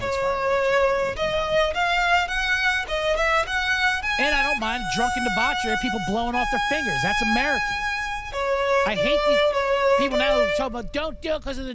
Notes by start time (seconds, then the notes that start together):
0.00 C#5
1.16 D#5
1.74 F5
2.27 F#5
2.88 D#5
3.17 E5
3.46 F#5
4.02 G#5
4.61 F#5
6.32 G#5
8.32 C#5
8.95 D5
9.53 C#5
10.11 D5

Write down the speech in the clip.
likes fireworks. Looking at them. And I don't mind drunken debauchery, people blowing off their fingers. That's American. I hate these people now who talk about don't do it because of the